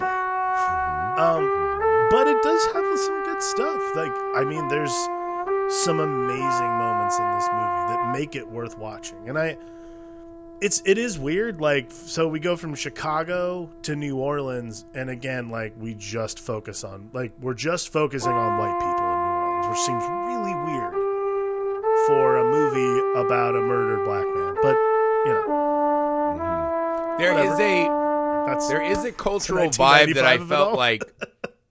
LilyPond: \new Staff \with { instrumentName = "trombone" } { \time 4/4 \tempo 4 = 66 fis'4. g'8 a'4 g'4~ | g'4 f'4 g'4 f'4~ | f'4 e'2.~ | e'1~ |
e'1 | f'2. g'4 | a'4 g'2 a'4 | d'4 e'4 d'2 | }